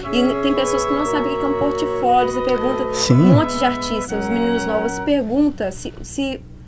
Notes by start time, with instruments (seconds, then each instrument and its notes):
0.00 bassoon C#4, viola G#4, saxophone C#5, oboe E5
0.53 bassoon B3
1.03 bassoon A#3, viola F#4
2.05 bassoon B3, saxophone B4, oboe D#5
2.57 bassoon A3
3.06 bassoon G#3, viola B3, oboe E5
4.08 bassoon F#3, viola C#4, saxophone A#4, oboe F#5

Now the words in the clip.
E tem pessoas que não sabem o que é um portfólio. Você pergunta, um Sim. monte de artistas, os meninos novos, pergunta se, se